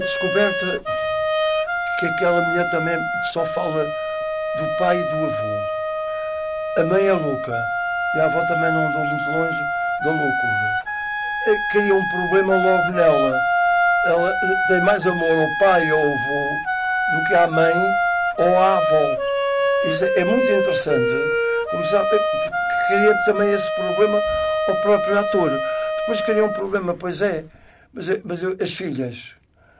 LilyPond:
\new Staff \with { instrumentName = "clarinet" } { \time 4/4 \tempo 4 = 72 cis''4 dis''4 f''2 | dis''1~ | dis''4 f''2. | fis''4 gis''2 f''8 dis''8 |
f''4 fis''4 gis''2 | fis''4 f''4 dis''4 cis''4 | c''4 ais'4 dis''4 f''4 | dis''1 | }